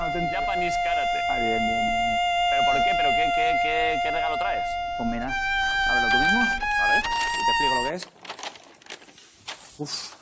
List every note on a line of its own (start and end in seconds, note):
0.00 5.27 F5
5.27 6.59 G5
6.60 7.03 G#5
7.03 7.90 A#5